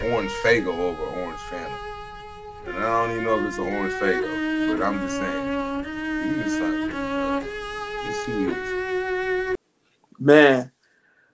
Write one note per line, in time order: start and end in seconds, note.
0.00 0.53 A#4
0.54 2.66 G#4
2.66 3.72 F4
3.72 4.22 F#4
4.22 4.75 D#4
4.80 5.84 C#4
5.84 6.90 D#4
6.91 7.41 C#4
7.41 8.47 G#4
8.51 9.55 F#4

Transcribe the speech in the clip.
orange Faygo over orange Fanta. And I don't even know if it's an orange Faygo, but I'm just saying, give me the sun kiss, bro. It's too easy. Man,